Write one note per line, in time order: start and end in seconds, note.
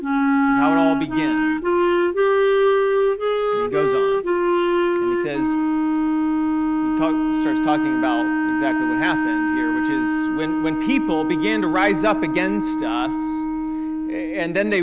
0.00 1.05 C#4
1.07 1.59 D#4
1.61 2.13 F4
2.13 3.17 G4
3.17 3.70 G#4
3.70 4.23 G4
4.23 5.28 F4
5.30 14.76 D#4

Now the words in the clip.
This is how it all begins. And he goes on. And he says, he talk, starts talking about exactly what happened here, which is when, when people began to rise up against us, and then they,